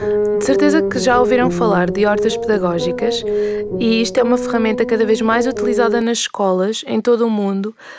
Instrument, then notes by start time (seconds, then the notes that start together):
tuba
0.00 G#3
0.47 G3
0.94 F#3
1.12 G#3
1.41 F3
1.86 F#3
2.06 G#3
2.28 A#3
2.53 F#3
2.78 B3
2.99 A#3
3.21 G#3
3.70 F#3
4.15 B3
5.32 A#3
5.54 G#3